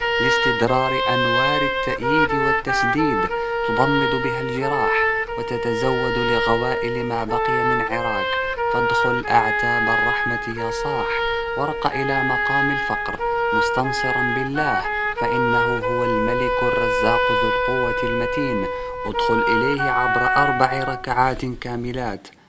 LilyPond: \new Staff \with { instrumentName = "oboe" } { \time 4/4 \tempo 4 = 91 ais'4 c''2 ais'8 a'8 | g'8 a'8 ais'2 a'4 | ais'2. a'4 | c''4 ais'4 gis'2 |
ais'2 gis'2 | ais'4 gis'4 fis'8 gis'8 ais'4 | b'1~ | b'4 ais'4 fis'2 | }